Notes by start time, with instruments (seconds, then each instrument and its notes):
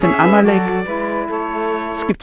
0.00 cello C#4, saxophone G#4 C#5, trumpet E5
0.22 saxophone B4
0.41 cello F#3, saxophone F#4 A4, trumpet D5
0.84 cello G#3, saxophone E4 B4
1.28 cello A3, saxophone A4, trumpet C#5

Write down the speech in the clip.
den Amalek. Es gibt